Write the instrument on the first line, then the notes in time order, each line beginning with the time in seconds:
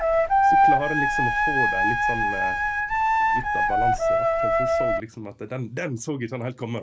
flute
0.00 E5
0.29 G5
0.78 G#5
2.89 A5
3.43 G#5
3.69 F#5
3.98 E5